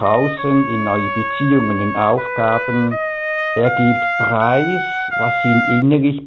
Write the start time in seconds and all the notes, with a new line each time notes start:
0.00 D#5
0.37 C#5
2.16 B4
2.90 D#5
3.64 F5
4.39 F#5
5.11 F5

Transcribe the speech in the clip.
außen in neue Beziehungen und Aufgaben, er gibt Preis, was ihn innerlich